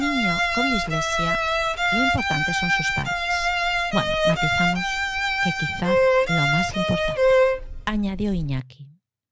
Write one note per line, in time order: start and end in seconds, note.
0.00 0.86 F5
0.90 1.76 E5
1.76 2.17 F5
2.17 3.03 G5
3.05 3.91 F5
3.91 4.34 D#5
4.36 4.75 F5
4.75 5.83 G5
5.84 6.26 C5
6.26 6.69 F5
6.73 7.16 D#5
7.16 7.59 C5